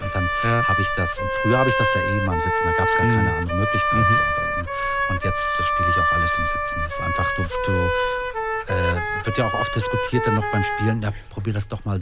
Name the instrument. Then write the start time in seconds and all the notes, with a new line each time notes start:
oboe
0.00 D5
1.16 C5
2.30 A4
3.47 D5
4.66 C#5
5.20 D5
6.89 C#5
7.50 B4
8.34 A4
8.67 B4
8.94 G#4
9.24 C#5
9.80 B4
10.12 A4
10.39 G#4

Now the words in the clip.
Und dann ja. habe ich das, und früher habe ich das ja eh immer im Sitzen, da gab es gar mhm. keine andere Möglichkeit. Mhm. So, und jetzt spiele ich auch alles im Sitzen. Das ist einfach, du, du äh, wird ja auch oft diskutiert dann noch beim Spielen, ja, probier das doch mal